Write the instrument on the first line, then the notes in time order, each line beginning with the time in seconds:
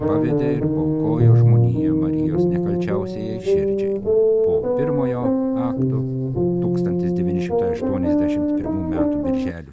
tuba
0.00 D#3
0.28 D3
0.60 D#3
1.19 A#2
1.74 D#3
2.33 F3
2.88 F#3
3.44 G3
4.04 A3
4.62 B3
5.22 C4
5.77 C3
6.35 F3
7.49 A#3
7.81 C4
8.03 D4
8.64 D#4
8.96 D4
9.22 C4